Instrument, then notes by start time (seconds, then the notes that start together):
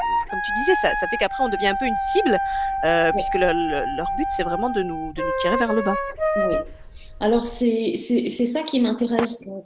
flute
0.00 A#5
0.29 G#5
1.22 G5
5.17 C5
5.66 C#5
6.17 D#5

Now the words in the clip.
comme tu disais ça, ça fait qu'après on devient un peu une cible euh, puisque le, le, leur but c'est vraiment de nous de nous tirer vers le bas. Oui, alors, c'est ça qui m'intéresse,